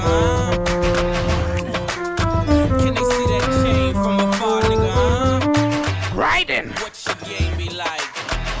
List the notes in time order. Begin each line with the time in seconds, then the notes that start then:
0.00 E3
0.44 F3
1.95 F4
2.20 E4
2.45 D4
2.68 C4
2.96 B3
3.42 C4
3.92 G3
4.39 A3
4.92 B3
5.17 C4
5.40 D4